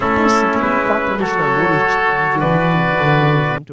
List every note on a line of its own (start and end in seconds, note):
0.00 0.60 A3
0.00 1.19 C#4
0.00 1.19 E4
0.00 0.59 A4
0.60 1.19 G#3
0.60 1.21 B4
1.19 2.39 F#3
1.19 3.58 F#4
1.19 2.39 A4
1.19 2.40 C#5
2.39 2.99 E3
2.39 3.58 B4
2.39 3.58 D5
2.99 3.58 D3